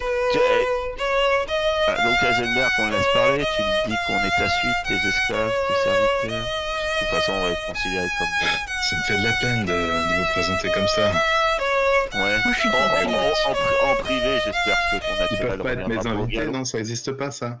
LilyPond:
\new Staff \with { instrumentName = "violin" } { \time 4/4 \tempo 4 = 124 b'2 cis''4 dis''4 | f''4 fis''4 cis''4 dis''4 | f''2 fis''4 cis''4~ | cis''4 dis''2. |
gis''2 fis''2 | e''2 dis''4 e''4 | cis''4 fis''4 e''4 dis''4 | cis''4 dis''4 f''4 dis''4 | }